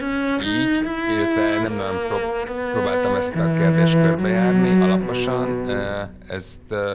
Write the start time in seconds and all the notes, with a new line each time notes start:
0.00 C#4
0.42 D#4
0.84 E4
1.66 A#3
2.47 B3
3.34 E3
4.17 F#3
5.01 B2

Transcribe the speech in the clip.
így, illetve nem nagyon prób- próbáltam ezt a kérdést körbejárni alaposan, ezt,